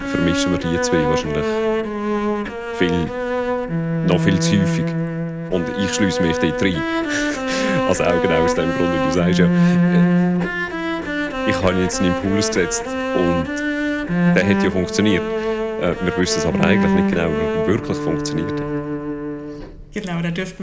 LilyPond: \new Staff \with { instrumentName = "cello" } { \time 4/4 \tempo 4 = 98 cis'4 b4 a4 gis4 | ais4 b4 e2~ | e4 b2 e'8 d'8 | c'4 b4 c'4 f4~ |
f4 f'8 e'8 d'8 c'8 ais8 c'8 | a8 ais8 c'4 d'4 f8 g8 | a2 ais8 a8 g4 | a4 d2. | }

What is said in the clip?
vermischen wir die zwei wahrscheinlich viel, noch viel zu häufig. Und ich schließe mich dort rein. also auch genau aus dem Grund, du sagst, ja, äh, ich habe jetzt einen Impuls gesetzt und der hat ja funktioniert. Äh, wir wissen es aber eigentlich nicht genau, ob er wirklich funktioniert hat. Genau, da dürften